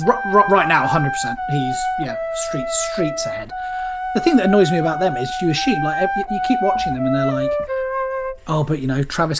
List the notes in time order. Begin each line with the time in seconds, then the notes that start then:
0.00 G5
1.35 F#5
2.05 E5
3.48 F#5
5.55 G5
6.25 F#5
6.96 E5
7.31 D5
7.67 C5